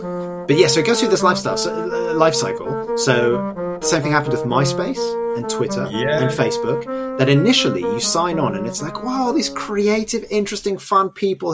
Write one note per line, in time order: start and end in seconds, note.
0.00 0.47 F3
0.50 0.91 A#3
0.91 1.14 A3
1.18 1.42 G3
1.43 1.88 A3
1.88 2.59 A#3
2.64 2.85 A3
2.85 3.06 A#3
3.06 3.30 A3
3.30 3.53 G3
3.55 3.78 F3
3.80 4.01 D#3
4.01 4.24 D3
4.24 4.47 D#3
4.48 4.94 F3
4.94 5.40 A#3
5.40 5.64 A3
5.67 5.91 G3
5.91 6.37 A3
6.37 6.84 A#3
6.85 7.32 C4
7.33 7.55 C#4
7.55 7.79 C4
7.81 8.01 A#3
8.01 8.25 G#3
8.30 8.77 F#3
8.77 9.23 G#3
9.23 9.70 C#3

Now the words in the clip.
but yeah, so it goes through this lifestyle, so, uh, life cycle. So the same thing happened with MySpace and Twitter Yeah. and Facebook. That initially you sign on and it's like, wow, all these creative, interesting, fun people